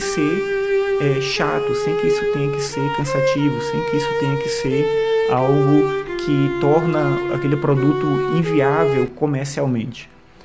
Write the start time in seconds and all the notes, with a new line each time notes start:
0.00 G4
1.35 G#4
2.70 A#4
3.05 C5
3.37 A#4
4.69 A4
5.38 G4
6.07 F4
7.75 F#4
8.43 G#4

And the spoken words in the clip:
ser é, chato, sem que isso tenha que ser cansativo, sem que isso tenha que ser algo que torna aquele produto inviável comercialmente.